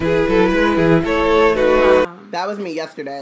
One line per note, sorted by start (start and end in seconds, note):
0.00 0.24 E3
0.00 1.54 E4
0.00 0.29 G#4
0.00 1.03 B4
0.28 0.51 F#3
0.28 0.48 A4
0.48 0.77 G#3
0.48 0.74 B4
0.75 1.03 E3
0.75 1.01 G#4
1.04 2.05 A3
1.04 1.55 A4
1.04 1.55 C#5
1.54 2.05 D#4
1.54 2.05 F#4
1.54 2.05 B4